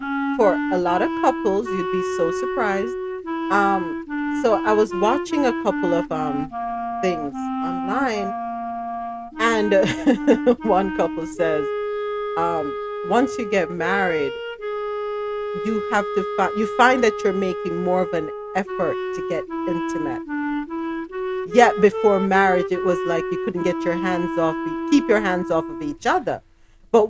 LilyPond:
\new Staff \with { instrumentName = "clarinet" } { \time 4/4 \tempo 4 = 74 cis'8 d'8 e'4 fis'2 | e'4 d'8 e'8 f'8 e'8 d'8 c'8 | ais4 c'4 ais4. dis'8~ | dis'8 d'8 dis'4 gis'2~ |
gis'4 ais'4 gis'2~ | gis'2. fis'4 | e'4 d'8 e'8 fis'8 gis'8 a'8 g'8 | fis'4 e'2. | }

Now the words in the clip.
for a lot of couples. You'd be so surprised. Um, so I was watching a couple of um things online, and one couple says, um, once you get married, you have to find you find that you're making more of an effort to get intimate. Yet before marriage it was like you couldn't get your hands off keep your hands off of each other. But